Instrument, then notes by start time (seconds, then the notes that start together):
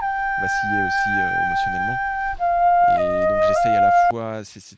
flute
0.00 G5
2.38 F5
2.97 D#5
3.55 F5